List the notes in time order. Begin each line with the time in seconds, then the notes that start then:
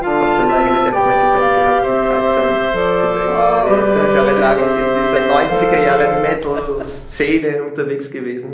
0.00 D3 F4 F5 A5
0.48 C4 E5
0.91 B3 G4 D5 G5
1.40 F5
1.82 C4 C5 E5
2.72 F3 A4 D5
3.64 G3 G4 B4
4.55 C4 C5 E5
5.46 F3 A4 F5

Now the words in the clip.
Habe dann meine eigene Death Metal Band gehabt mit 13. Bin da irgendwie oh, fünf Jahre lang in, in dieser 90er Jahre Metal-Szene unterwegs gewesen.